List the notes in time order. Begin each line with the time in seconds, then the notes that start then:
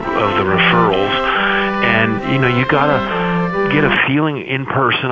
0.00 C4 E4 G4 E5
0.22 F4 A4
0.44 F3 G4 B4 D5
0.90 C4 C5 E5
1.34 G3 B4 D5
2.19 C4 C5 E5
2.43 B3
2.66 A3 C4 F5
2.88 G3 E5
3.08 F3 A4 D5
3.50 G3 G4 B4
3.77 F4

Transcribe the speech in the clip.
of the referrals, and you know, you gotta get a feeling in person.